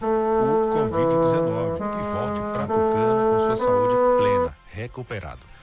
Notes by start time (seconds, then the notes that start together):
0.01 A3
0.90 E3
1.78 G#3
2.67 A3
3.58 B3